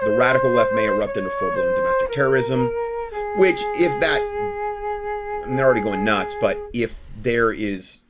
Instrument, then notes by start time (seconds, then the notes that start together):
flute
0.00 C5
1.05 C#5
1.56 C5
2.08 A#4
3.11 G#4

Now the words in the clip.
The radical left may erupt into full blown domestic terrorism, which if that I mean, they're already going nuts, but if there is